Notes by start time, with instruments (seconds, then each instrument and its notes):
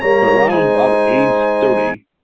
0.00 tuba G3, trombone A#3, horn C#5, trumpet A#5
0.49 tuba G#3, trombone D#4, horn C5, trumpet G#5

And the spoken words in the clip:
But around about age 30,